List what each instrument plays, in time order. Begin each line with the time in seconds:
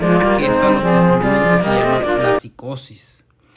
0.00 cello F3 G#3, saxophone F4, flute D5
0.20 cello G3 A#3
0.40 cello G#3 C4, saxophone D#4, flute C5
0.61 cello G3
0.80 cello F3, saxophone G#4, flute D5
1.00 flute C5
1.21 cello G3 F4, flute D5
1.43 cello F3
1.60 cello G3 A#3, saxophone G4, flute D#5
1.80 cello A3 C4
2.02 cello A#3 D4, saxophone F4, flute D5
2.20 cello D#4, saxophone G4